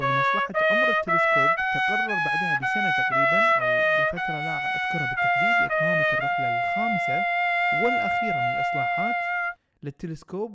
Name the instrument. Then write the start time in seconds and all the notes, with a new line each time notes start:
trumpet
0.00 C#5
0.54 D#5
1.07 E5
1.56 F#5
2.08 G#5
2.61 F#5
3.11 E5
3.60 D#5
4.16 F#5
5.16 F5
5.69 D#5
6.20 F5